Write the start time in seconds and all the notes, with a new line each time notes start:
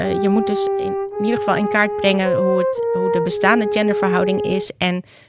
0.02 G4
1.11 G#4
2.22 C5
2.75 A#4
3.28 G#4